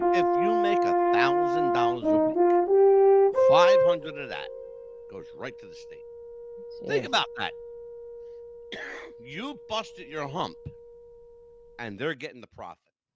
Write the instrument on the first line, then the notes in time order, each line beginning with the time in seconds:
horn
0.00 F4
2.02 D#4
2.34 F4
2.67 G4
3.34 C5
4.00 A#4